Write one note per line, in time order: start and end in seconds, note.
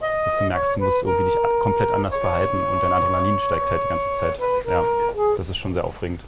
0.00 0.51 D#5
0.51 0.77 C#5
0.78 1.03 B4
1.03 2.06 A#4
2.09 4.38 C#5
4.38 4.63 B4
4.63 5.13 A#4
5.13 5.37 G#4